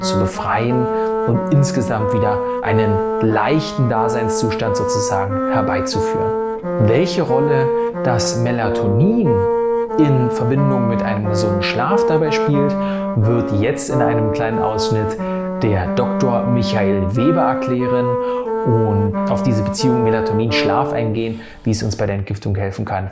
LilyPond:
\new Staff \with { instrumentName = "bassoon" } { \time 4/4 \tempo 4 = 91 fis8 gis8 a4 fis4 b4 | a4 gis4 a4 b4 | c'4 a4 f4 ais4 | f4 ais,4 ais4 a4 |
g4 f4 ais8 a8 g4 | cis4 d4 a4 fis4 | g2 c'4 b4 | a4 g4 a4 d4 | }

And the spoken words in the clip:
zu befreien und insgesamt wieder einen leichten Daseinszustand sozusagen herbeizuführen. Welche Rolle das Melatonin in Verbindung mit einem gesunden Schlaf dabei spielt, wird jetzt in einem kleinen Ausschnitt der Dr. Michael Weber erklären und auf diese Beziehung Melatonin-Schlaf eingehen, wie es uns bei der Entgiftung helfen kann.